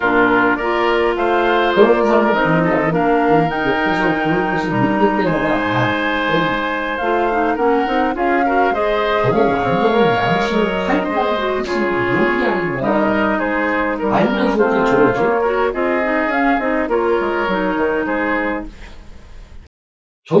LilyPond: <<
  \new Staff \with { instrumentName = "flute" } { \time 4/4 \tempo 4 = 103 ais'4 d''4 f''4 d''4 | dis''4 f''4 g''2 | ais''4 gis''2. | f''4 fis''4 f''4 dis''4 |
f''2 dis''2 | cis''2 dis''4 c''4 | ais'4 c''4 cis''4 dis''4 | f''8 dis''8 cis''2 c''4 | }
  \new Staff \with { instrumentName = "oboe" } { \time 4/4 f'4 ais'4 c''4. ais'8~ | ais'8 a'8 ais'2.~ | ais'4 c''2.~ | c''4 ais'4 gis'8 ais'8 c''4 |
cis''2. c''4 | gis'2 ais'4 gis'4 | ais'4 f'4. ais'8 gis'4~ | gis'4 ais'2 gis'4 | }
  \new Staff \with { instrumentName = "clarinet" } { \time 4/4 d'4 f'2. | dis'4 d'4 dis'2~ | dis'1 | f'8 dis'8 cis'8 dis'8 f'8 fis'8 gis'4~ |
gis'4 ais'2 gis'8 fis'8 | f'2 dis'2~ | dis'8 cis'8 c'4 ais8 fis'8 f'8 dis'8 | cis'8 dis'8 f'4 dis'2 | }
  \new Staff \with { instrumentName = "bassoon" } { \time 4/4 ais,4 ais4 a4 ais4 | c'4 ais4 dis'2 | g4 gis2. | a4 ais8 c'8 cis'4 gis4 |
cis'8 c'8 ais8 gis8 fis4 gis4 | cis2 g4 gis4 | g4 a4 ais4 c'4 | cis'8 c'8 ais8 gis8 fis8 dis8 gis4 | }
>>